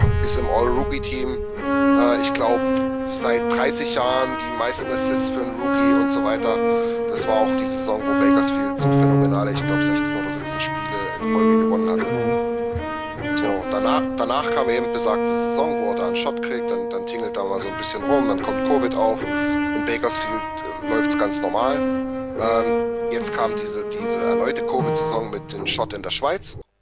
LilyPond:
\new Staff \with { instrumentName = "double bass" } { \time 4/4 \tempo 4 = 75 gis2 cis'4 c'4 | ais4 dis'4 c'4 cis'4 | ais4 c'4 cis'4 cis4 | d'4 dis'4 a4 ais4 |
dis'8 d'8 c'4 ais2~ | ais2 dis'8 cis'8 c'4 | d'4 dis'4 d'4 c'4 | ais4 gis4 ais4 dis4 | }